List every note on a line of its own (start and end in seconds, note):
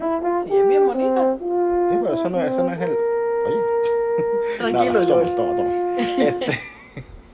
0.00 0.22 E4
0.22 0.45 F4
0.49 0.92 G4
0.92 1.38 C4
1.40 2.07 F4
2.07 2.30 E4
2.33 2.76 C4
2.76 4.61 A#4
4.61 6.46 F4